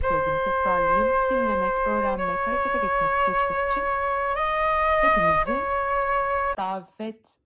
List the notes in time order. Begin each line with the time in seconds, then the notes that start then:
0.02 C5
2.17 C#5
4.35 D#5
5.45 C#5